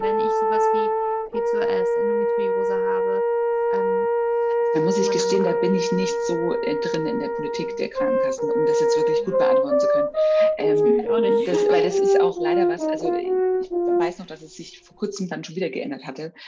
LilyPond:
\new Staff \with { instrumentName = "horn" } { \time 4/4 \tempo 4 = 136 a'2. ais'4~ | ais'1~ | ais'1~ | ais'1~ |
ais'2 c''4 ais'4~ | ais'4 c''4 d''4 dis''4 | gis'4 ais'4 gis'4 g'4 | f'4 dis'8 f'8 fis'4 f'4 | }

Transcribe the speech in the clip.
wenn ich sowas wie P2S, Endometriose habe? Ähm, also da muss ich gestehen, da bin ich nicht so äh, drin in der Politik der Krankenkassen, um das jetzt wirklich ja. gut beantworten zu können. Ähm, ich auch nicht. Das, weil das ist auch leider was, also ich weiß noch, dass es sich vor kurzem dann schon wieder geändert hatte.